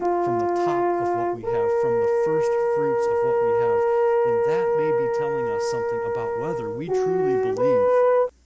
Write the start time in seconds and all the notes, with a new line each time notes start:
0.00 F4
1.43 A#4
6.87 F#4
7.57 B4